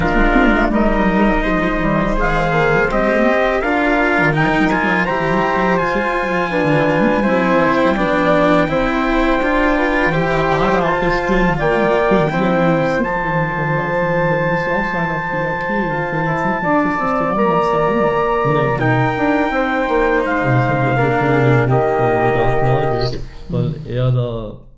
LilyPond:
<<
  \new Staff \with { instrumentName = "trumpet" } { \time 4/4 \tempo 4 = 83 ais'4 dis''2 f''4 | dis''4 f''4 g''8 gis''8 ais''4 | gis''2~ gis''8. g''4~ g''16~ | g''2. a''4 |
g''2 a''2~ | a''1 | ais''2 g''2 | f''2 dis''2 | }
  \new Staff \with { instrumentName = "flute" } { \time 4/4 f'4 ais'4 c''2~ | c''4 ais'2 c''4~ | c''4 b'4 c''4 d''4 | c''4. b'8 c''2 |
d''4 c''2.~ | c''2. d''4~ | d''2 ais'4 c''4~ | c''4 ais'8 gis'8 g'2 | }
  \new Staff \with { instrumentName = "cello" } { \time 4/4 d'4 dis'2 gis'4 | g'4 f'4 dis'8 f'8 g'4 | f'2 e'4 d'4 | e'4 f'4 g'4 f'4~ |
f'4 e'4 f'2~ | f'1~ | f'2 dis'2~ | dis'4 d'4 ais2 | }
  \new Staff \with { instrumentName = "bassoon" } { \time 4/4 gis4 g4 gis8 g8 gis8 ais8 | c'4 d'4 dis'4 e'4 | f'4 d'4 c'4 b4 | c'4 d'4 e'4 f'4 |
ais4 c'4 f2~ | f2 f'8 e'8 d'8 c'8 | ais2 dis'8 d'8 c'8 ais8 | gis4 ais4 dis2 | }
>>